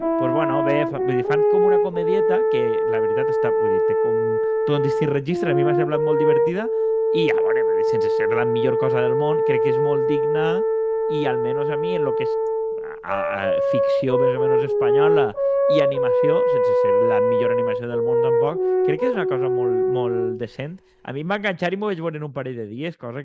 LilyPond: \new Staff \with { instrumentName = "horn" } { \time 4/4 \tempo 4 = 94 e'4. fis'8 gis'4 a'4~ | a'1~ | a'16 f'4 ais'4 a'4.~ a'16~ | a'1~ |
a'1~ | a'8 d''8 cis''4 b'8 a'8 gis'4 | cis''4 b'2. | ais'4 fis'8. b'16 fis'2 | }